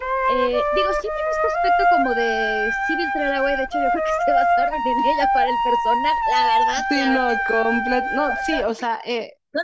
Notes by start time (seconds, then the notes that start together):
0.00 C5
0.52 D5
1.04 D#5
1.54 F5
2.03 G5
3.70 F5
3.95 D#5
4.18 F5
4.70 A#5
5.20 G5
5.46 A#5
6.22 A5
6.72 G5